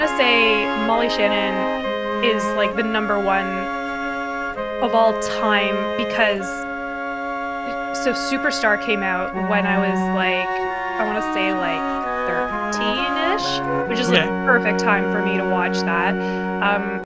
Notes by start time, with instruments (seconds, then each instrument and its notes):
0.00 cello C#4, trombone F4, flute G#4, clarinet C#5
0.91 cello C4, trombone D#4, clarinet D#5
1.81 cello G#3, trombone G#4, flute C5
2.71 cello C#4, flute C#5, clarinet F5
4.55 cello G#3, flute C5, clarinet D#5
6.37 cello C#4, flute C#5, clarinet F5
9.32 cello F#3, trombone F#4, clarinet A#5
10.22 cello F#4
10.68 cello F4
11.13 cello D#4, flute D#5
11.57 cello C#4
12.02 cello B3, clarinet G#5
12.50 cello G#3, trombone F4
12.74 trombone D#4
12.95 cello C#4, trombone F4
13.40 cello C#3, flute C#5, clarinet F#5
13.66 flute B4
13.85 cello F#3, trombone C#4, flute A#4